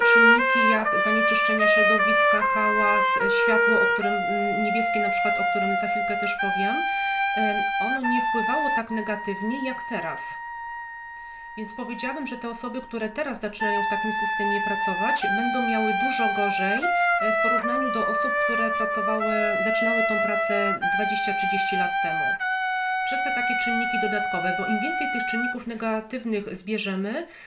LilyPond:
\new Staff \with { instrumentName = "trumpet" } { \time 4/4 \tempo 4 = 75 ais'8 c''8 d''4 dis''8 d''8 c''4 | ais'4 f''2. | g''2 a''4 ais''4~ | ais''1~ |
ais''4 a''2 g''4~ | g''4 f''8 e''8 d''2 | e''2 g''2 | fis''1 | }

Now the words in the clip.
czynniki jak zanieczyszczenia środowiska, hałas, e, światło, o którym mm, niebieskie na przykład, o którym za chwilkę też powiem, ono nie wpływało tak negatywnie jak teraz. Więc powiedziałabym, że te osoby, które teraz zaczynają w takim systemie pracować, będą miały dużo gorzej e, w porównaniu do osób, które pracowały, zaczynały tą pracę 20-30 lat temu. przez te takie czynniki dodatkowe, bo im więcej tych czynników negatywnych zbierzemy,